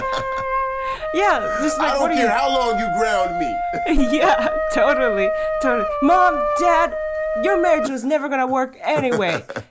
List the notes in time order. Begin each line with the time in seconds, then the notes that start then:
0.00 C5
0.98 D#5
1.99 F5
3.95 D#5
5.90 D5
6.89 D#5